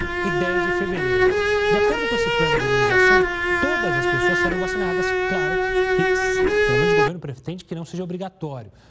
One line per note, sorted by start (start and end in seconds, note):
0.00 0.95 F4
0.97 1.29 F#4
1.30 1.92 G#4
1.92 2.56 A#4
2.60 2.90 G#4
2.90 3.21 F#4
3.21 4.50 F4
4.52 6.45 F#4
6.47 7.08 G#4